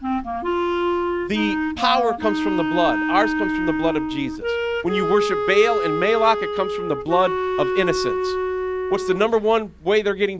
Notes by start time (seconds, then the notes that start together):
0.00 C4
0.23 A#3
0.42 F4
1.32 D#4
1.74 A#3
2.18 D#4
4.40 A#4
4.86 G#4
7.07 F#4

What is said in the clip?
The power comes from the blood. Ours comes from the blood of Jesus. When you worship Baal and Moloch, it comes from the blood of innocence. What's the number one way they're getting